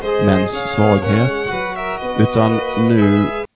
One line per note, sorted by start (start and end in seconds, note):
0.00 0.50 G#3
0.00 1.02 G#4
0.00 0.49 C5
0.00 0.51 D#5
0.52 0.77 C#4
0.52 1.50 C#5
0.52 1.01 F5
0.77 1.01 B3
1.01 1.25 A#3
1.01 1.46 C#4
1.01 1.75 F#5
1.25 1.50 G#3
1.46 2.00 F#3
1.46 2.94 F#4
1.46 1.75 B4
1.75 1.99 A#4
1.75 1.97 E5
1.97 2.49 B3
1.97 3.45 B4
1.97 2.95 D#5
2.49 2.96 A#3
2.96 3.45 G#3
2.96 3.45 G#4
2.96 3.45 E5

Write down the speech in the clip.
mäns svaghet. Utan nu